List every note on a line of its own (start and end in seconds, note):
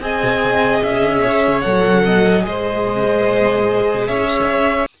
0.00 0.81 C4
0.00 1.62 G#4
0.00 1.21 D#5
0.00 0.83 G#5
0.83 1.64 C#4
0.83 1.60 E5
1.21 2.02 C#5
1.60 2.45 F#3
1.60 2.41 A4
1.60 2.42 F#5
2.05 2.45 D#5
2.41 4.07 G#3
2.41 4.84 G#4
2.41 4.07 D#5
2.47 4.07 C5
4.07 4.86 C#4
4.07 4.86 C#5
4.07 4.86 E5